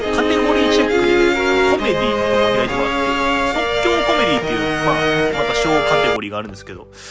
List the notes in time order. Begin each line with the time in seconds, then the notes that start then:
0.00 C4 D#4 G#4 D#5
0.89 C#4 F4 F5
1.34 F#4 A#4
1.78 G#3 G#4 C5 D#5
2.67 C#4 C#5 F5
3.53 A#3 A#4 D5
4.41 D#3 D#5 F#5
5.32 A#3 D5 F5
5.73 G#4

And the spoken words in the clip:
カテゴリーチェックでね、あの、コメディのとこを開いてもらって、即興コメディっていう、まあ、また小カテゴリーがあるんですけど、